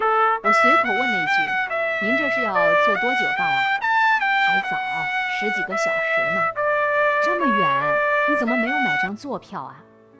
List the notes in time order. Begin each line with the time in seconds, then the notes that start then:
0.00 A4
0.44 E5
0.84 F#5
1.27 G5
1.47 F#5
1.69 E5
2.54 D5
2.95 F#5
3.36 G5
3.81 A5
4.20 G5
4.63 F#5
5.70 E5
6.56 D5
7.39 C#5
7.81 D5
8.46 E5
8.66 F#5